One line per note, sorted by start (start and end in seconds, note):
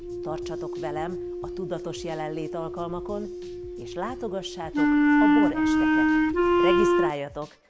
0.00 4.73 F4
4.73 5.52 D4
5.52 6.31 D#4
6.33 7.10 F4